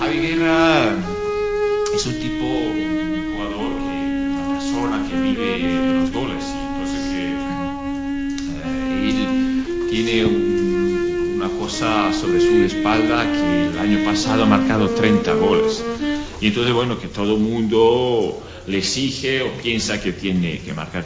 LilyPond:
\new Staff \with { instrumentName = "viola" } { \time 4/4 \tempo 4 = 118 e'2 gis'2 | dis'2. cis'4~ | cis'2 c'8 ais8 c'4 | cis'1~ |
cis'4 c'2 f'4~ | f'2. dis'4 | f'4 dis'4 d'4 dis'4 | c'4 ais4 a4 ais8 d'8 | }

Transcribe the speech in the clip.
Javi Guerra es un tipo, un jugador que, una persona que vive de los goles y entonces que eh, él tiene un- una cosa sobre su espalda que el año pasado ha marcado 30 goles. Y entonces, bueno, que todo el mundo le exige o piensa que tiene que marcar